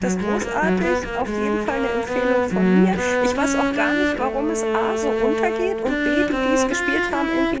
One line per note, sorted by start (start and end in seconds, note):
0.01 0.20 F#3
0.20 0.41 G#3
0.43 0.62 A#3
0.62 0.81 F#3
0.81 1.02 B3
1.04 1.25 A#3
1.26 1.67 G#3
1.67 2.08 A#3
2.08 2.50 B3
2.51 2.93 F#3
2.96 3.35 B3
3.35 3.74 C#4
3.74 4.16 D4
4.17 5.85 A3
5.88 6.30 D4
6.31 6.70 C4
6.70 7.12 F4
7.12 7.54 E4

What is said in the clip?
das großartig. Auf jeden Fall eine Empfehlung von mir. Ich weiß auch gar nicht, warum es A so untergeht und B, die dies gespielt haben, irgendwie